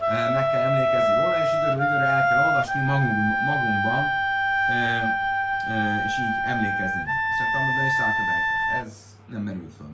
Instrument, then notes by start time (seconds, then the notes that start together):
clarinet
0.00 E5
1.77 F5
2.66 G5
7.06 A5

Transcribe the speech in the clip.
meg kell emlékezni róla, és időről időre el kell olvasni magunk, magunkban, és így emlékezni rá. Azt mondta, mondani szálkadájtak. Ez nem merült fel.